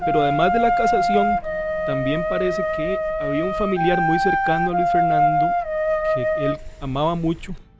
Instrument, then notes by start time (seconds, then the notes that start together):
flute
0.00 F5
1.41 D#5
3.75 G5
4.70 F5
5.63 D#5